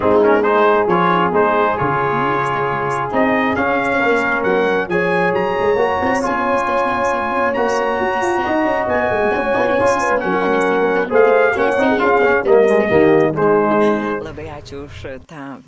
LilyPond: <<
  \new Staff \with { instrumentName = "trumpet" } { \time 4/4 \tempo 4 = 135 gis'8 ais'8 c''4 cis''4 c''4 | cis''2. dis''4 | f''2 fis''4 gis''4 | ais''2 gis''2~ |
gis''4 ais''2. | gis''2. fis''4~ | fis''4 f''4 fis''4 f''4 | dis''2 c''2 | }
  \new Staff \with { instrumentName = "horn" } { \time 4/4 dis'4 gis'2.~ | gis'1~ | gis'4 ais'2 cis''4~ | cis''1~ |
cis''2. dis''4~ | dis''4 cis''4. b'8 ais'4~ | ais'4 c''4 cis''8. gis'4~ gis'16 | ais'4 g'4 dis'2 | }
  \new Staff \with { instrumentName = "trombone" } { \time 4/4 c'8 cis'8 dis'4 f'4 dis'4 | f'2. dis'4 | cis'2. gis'4~ | gis'4 fis'4 f'2~ |
f'4 fis'2.~ | fis'2 f'4 cis'4~ | cis'4 gis'4 cis'8 dis'8 f'8 cis'8 | ais8 gis8 ais4 gis2 | }
  \new Staff \with { instrumentName = "tuba" } { \time 4/4 gis2 f4 gis4 | cis2. c'4 | cis'4 ais4 fis4 f4 | fis8 gis8 ais8 c'8 cis'2~ |
cis'4 ais4 fis'8 f'8 dis'8 cis'8 | b8 gis8 cis'8 b8 cis'4 fis4~ | fis4 a4 ais8 c'8 cis'4 | g4 dis4 gis2 | }
>>